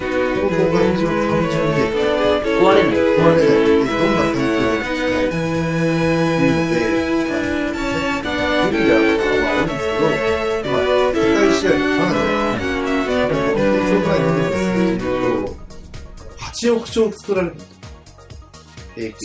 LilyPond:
<<
  \new Staff \with { instrumentName = "violin" } { \time 4/4 \tempo 4 = 124 b'2. cis''4 | d''4 cis''4 b'4 a'4 | e''4 fis''2 gis''4~ | gis''1 |
a''4 fis''4 g''4 fis''4 | e''2 d''4 e''4 | fis''4 e''4 fis''8 e''8 d''8 cis''8 | b'4 cis''2 b'4 | }
  \new Staff \with { instrumentName = "violin" } { \time 4/4 fis'4 gis'8 a'8 b'4. a'8~ | a'8 gis'8 a'4 gis'4 e'4 | b'4 cis''4 b'2~ | b'1 |
cis''4 d''4 a'4. b'8 | cis''2 b'4 a'8 g'8 | fis'4 b'4 fis'2 | b'2 ais'4 fis'4 | }
  \new Staff \with { instrumentName = "viola" } { \time 4/4 dis'4 e'2. | d'4 e'4. d'8 cis'4 | e'2 dis'4 e'4~ | e'1~ |
e'4 d'4 e'4 fis'8 gis'8 | a'2 fis'4 e'4 | d'2 cis'4 b8 cis'8 | d'4 g'4 fis'8 e'8 dis'4 | }
  \new Staff \with { instrumentName = "cello" } { \time 4/4 b4 e8 fis8 gis4 a4 | b4 cis'8 d'8 e'8 e8 a4 | gis4 a4 b4 e4~ | e2 e'4 d'4 |
cis'4 b4 cis'4 d'4 | a2 b4 cis'4 | d'4 gis4 ais4 b8 a8 | g8 fis8 e4 fis4 b,4 | }
>>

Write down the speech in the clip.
構造が非常に単純で、壊れない。壊れないって、どんな環境でも使えるというので、あの、さっき言ったようにゲリラとかはまあ多いんですけど、まあ、世界シェアがかなりある。はい。なんかエピソード内に出てくる数字で言うと、8億丁作られてる。